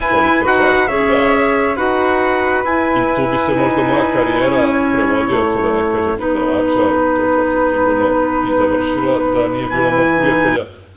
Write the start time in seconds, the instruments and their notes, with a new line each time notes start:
0.00 bassoon E4, clarinet E4, flute B4, trumpet G#5
0.43 bassoon D#4, clarinet F#4, trumpet F#5
0.87 bassoon C#4, clarinet G#4, flute C#5, trumpet E5
1.76 bassoon D#4, clarinet F#4, flute B4, trumpet F#5
2.64 bassoon E4, clarinet E4, trumpet G#5
3.54 bassoon D#4
4.40 bassoon C#4, flute C#5
5.29 bassoon A3, trumpet F#5
6.17 bassoon B3, clarinet D#4, flute B4
9.69 bassoon E3, clarinet E4, trumpet G#5
10.16 clarinet D#4